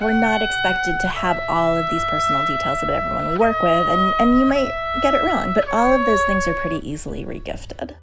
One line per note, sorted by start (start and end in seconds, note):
0.00 1.13 F#5
1.15 3.39 E5
3.39 4.52 D#5
4.54 5.66 E5
5.66 6.79 C#5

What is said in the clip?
We're not expected to have all of these personal details about everyone we work with, and, and you might get it wrong, but all of those things are pretty easily regifted.